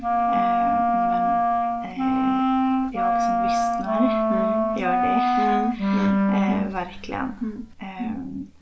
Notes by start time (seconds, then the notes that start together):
0.00 A#3
1.96 C4
2.92 A#3
3.84 A3
4.79 B3
5.76 G3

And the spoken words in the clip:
Eh, men eh, jag som lyssnar Mm. gör det. Mm. Eh, verkligen. Mm. Ehm,